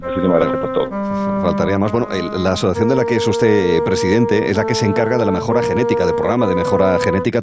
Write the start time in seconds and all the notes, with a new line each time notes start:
0.02 C4
0.90 G3
1.81 G#3
2.73 A#3
4.53 A3
5.47 A#3
6.34 B3